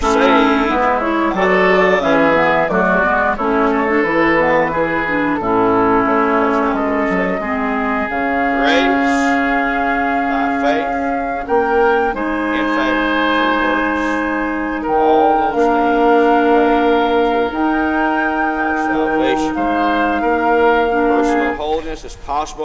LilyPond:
<<
  \new Staff \with { instrumentName = "flute" } { \time 4/4 \tempo 4 = 89 a'4 b'8 cis''8 d''4 e''4 | d''4 cis''4 b'2 | a'4 cis''4 dis''2 | f''1~ |
f''4 g''4 gis''2~ | gis''2 g''4 f''4~ | f''2 g''2~ | g''4 f''2. | }
  \new Staff \with { instrumentName = "oboe" } { \time 4/4 e'2 a'4 gis'4 | fis'4 e'8 a'4. gis'4 | e'2 a'4 gis'4~ | gis'1~ |
gis'4 ais'4 c''2~ | c''2 ais'2~ | ais'1~ | ais'4 c''4 ais'4. gis'8 | }
  \new Staff \with { instrumentName = "clarinet" } { \time 4/4 cis'4 b8 e'8 fis'4 cis'8 b8 | a8 b8 cis'8. d'16 e'8 b8 e'8 d'8 | cis'2. c'4 | cis'1~ |
cis'2 dis'2~ | dis'2. d'4~ | d'2 dis'2~ | dis'2. d'4 | }
  \new Staff \with { instrumentName = "bassoon" } { \time 4/4 a4 gis4 fis4 e4 | fis8 gis8 a4 e2 | a,4 a4 gis8 fis8 gis4 | cis1 |
cis'4 ais4 gis2~ | gis2 dis4 ais4~ | ais2 dis'2 | dis4 gis4 ais2 | }
>>